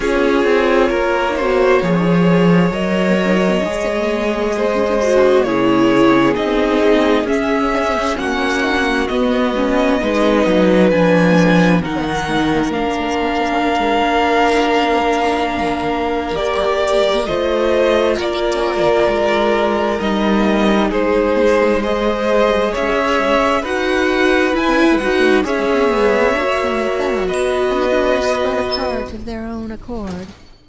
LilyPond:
<<
  \new Staff \with { instrumentName = "violin" } { \time 4/4 \tempo 4 = 66 cis''2. dis''4~ | dis''2 cis''4 dis''4 | e''4 fis''4 dis''2 | gis''4 fis''4 f''2~ |
f''2 d''4 dis''4 | d''2 dis''4 c''4 | dis''4 e''4 fis''4 gis''8 fis''8 | e''2 dis''2 | }
  \new Staff \with { instrumentName = "violin" } { \time 4/4 gis'4 ais'8 c''8 cis''2~ | cis''4 c''4 gis'2~ | gis'4 fis'2 b'4~ | b'4 ais'2.~ |
ais'2. c''4 | ais'2. gis'4 | c''4 cis''4 b'2 | cis''2 b'2 | }
  \new Staff \with { instrumentName = "viola" } { \time 4/4 f'4. fis'8 gis'4 ais'4 | gis'4. fis'8 e'4 dis'4 | cis'2 b8 cis'8 dis'4 | d'4 dis'4 d'2~ |
d'2 g'4 f'4~ | f'2 dis'2 | gis'2 fis'4 e'8 fis'8 | gis'4 fis'2. | }
  \new Staff \with { instrumentName = "cello" } { \time 4/4 cis'8 c'8 ais4 f4 fis4 | gis2 cis4 c'4 | cis'4 ais4 b4 gis8 fis8 | f4 dis4 ais2~ |
ais2. a4 | ais4 gis4 g4 gis4~ | gis4 cis'4 dis'4 e'8 dis'8 | cis'8 b8 ais4 b2 | }
>>